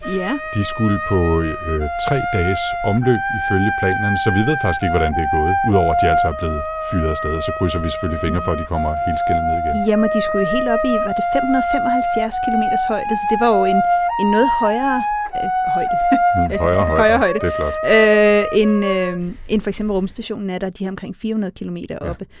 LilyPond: \new Staff \with { instrumentName = "flute" } { \time 4/4 \tempo 4 = 100 dis''2. f''4~ | f''4 g''2. | f''8 g''4 f''4 dis''4.~ | dis''2~ dis''8 f''4.~ |
f''8 dis''2 f''4.~ | f''8 fis''4 gis''4 f''4 ais''8~ | ais''8 gis''4 fis''4 f''4 dis''8~ | dis''8 cis''8 dis''2 cis''4 | }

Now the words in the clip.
Ja. De skulle på øh, tre dages omløb ifølge planerne, så vi ved faktisk ikke, hvordan det er gået, udover at de altså er blevet fyret afsted, og så krydser vi selvfølgelig fingre for, at de kommer helt skinnet ned igen. Jamen, de skulle jo helt op i, var det 575 km højde, så det var jo en, en noget højere øh, højde. Højere højde. højere højde. Det er flot. Øh, end, øh, end for eksempel rumstationen er der, de har omkring 400 km oppe.